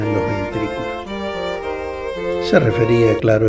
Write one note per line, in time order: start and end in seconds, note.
0.00 0.50 A#3
0.00 0.53 D4
0.00 1.05 F4
0.00 0.51 A#4
0.50 1.03 A3
0.50 1.06 F4
0.50 1.04 C5
1.04 1.31 G3
1.04 2.13 G4
1.04 2.14 A#4
1.04 1.60 D5
1.33 1.59 F3
1.60 2.13 D#3
1.60 2.69 C5
2.14 2.66 F3
2.14 3.20 F4
2.14 2.69 A4
2.66 3.20 A#3
2.66 3.20 A#4
2.66 3.20 C#5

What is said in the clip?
en los ventrículos. Se refería, claro